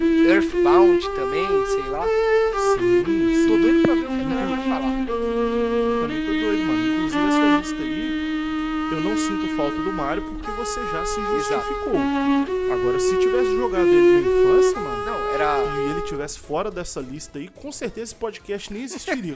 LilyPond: \new Staff \with { instrumentName = "viola" } { \time 4/4 \tempo 4 = 118 e'4 f'4 g'2 | a'4 g'8 f'8 e'2 | c'2 ais2 | dis'2 d'4 dis'4~ |
dis'1~ | dis'8 gis'2. cis'8~ | cis'8 fis'2~ fis'8 f'4 | fis'4 gis'2. | }